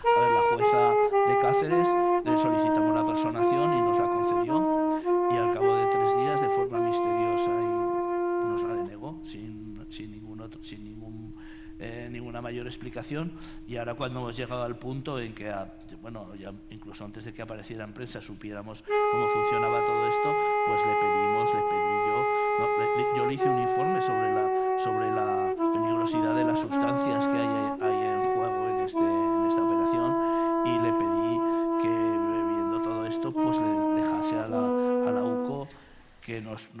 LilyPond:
\new Staff \with { instrumentName = "saxophone" } { \time 4/4 \tempo 4 = 54 ais'8 gis'8 g'8 f'8 dis'4 f'4 | dis'8 f'8 g'4 f'2 | dis'1~ | dis'1~ |
dis'4 gis'2.~ | gis'4 fis'2 e'8 dis'8 | cis'4 fis'4 e'2~ | e'2 dis'4 b4 | }